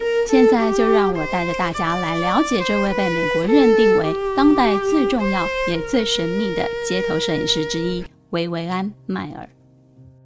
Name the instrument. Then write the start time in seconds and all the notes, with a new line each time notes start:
viola
0.00 A#4
0.29 A4
0.58 G4
1.15 C5
1.73 D5
2.59 C5
2.88 B4
3.47 A4
4.02 G4
5.19 C5
5.73 A#4